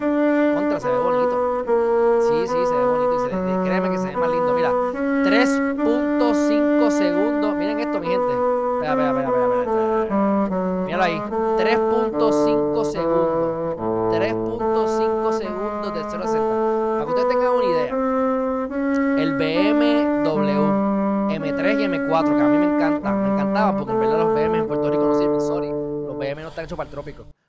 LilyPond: \new Staff \with { instrumentName = "bassoon" } { \time 4/4 \tempo 4 = 73 d'4 b4 ais4 b4 | fis4 b4 cis'4 d'4~ | d'4.~ d'16 b4 c'8 b8 a16~ | a16 g8 fis8 gis8 a4 d4 e16~ |
e8. a,4 a4 gis4 a16~ | a8. b4 c'4 cis'4 d'16~ | d'8. g4~ g16 cis'4 d'4 | g4 a4 d2 | }